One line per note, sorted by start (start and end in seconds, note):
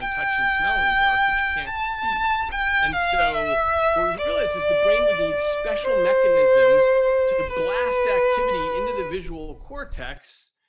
0.00 1.66 G5
1.66 2.50 A5
2.52 2.92 G5
2.92 3.33 F5
3.33 4.16 E5
4.18 5.83 D5
5.83 7.48 C5
7.48 9.15 B4